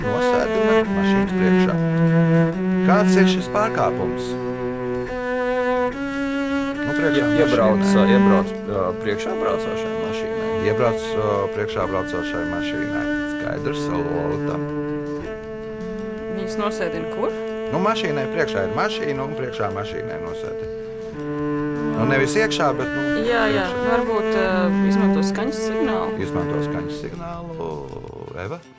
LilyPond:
\new Staff \with { instrumentName = "cello" } { \time 4/4 \tempo 4 = 71 b8 a8 g8 fis8 e4 fis4 | b,2 b4 cis'4 | d'4 g4 a2~ | a2 d'2 |
d2 a2~ | a1~ | a4 d2 d'8 cis'8 | b8 a8 g4 a4 d4 | }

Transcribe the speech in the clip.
nosēdina mašīnas priekšā. Kāds ir šis pārkāpums? Nu, priekšā Ie, iebrauc, mašīnai. iebrauc uh, priekšā braucošai mašīnai. Iebrauc uh, priekšā braucošai mašīnai. Skaidrs, Lorita. Viņus nosēdina kur? Nu, mašīnai priekšā ir mašīna un priekšā mašīnai nosēdi. Nu, nevis iekšā, bet nu, Jā, jā. priekšā. Nu, varbūt uh, izmanto skaņas signālu. Izmanto skaņas signālu, Eva,